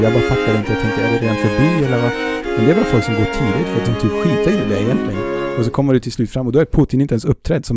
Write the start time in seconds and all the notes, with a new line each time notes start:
0.00 C#4 F4 G#4 F5
0.29 C4 D#4
0.61 A#3 C#4 A#4 G5
1.20 G#3 D#4 C5 G#5
1.82 A#3 C#4 A#4 F#5
2.12 C4 D#4
2.43 C#4 F4 G#4 F5
2.72 C4 D#4
3.02 A#3 C#4 A#4
3.31 G#3
3.62 F#3 D#5
3.92 G#3 G#4
4.52 G#2 C4
4.84 F#4
5.12 C#3 G#3 F4 C#5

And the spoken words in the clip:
Jag bara fattade inte, jag tänkte är det redan förbi eller vad? Men det är bara folk som går tidigt för att de typ skiter i det där egentligen. Och så kommer du till slut fram och då är Putin inte ens uppträdd som